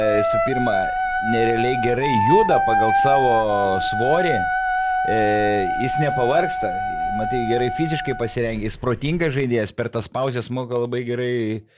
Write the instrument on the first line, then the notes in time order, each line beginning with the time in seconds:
flute
0.00 E5
0.49 F#5
2.00 A5
2.48 G5
3.44 F#5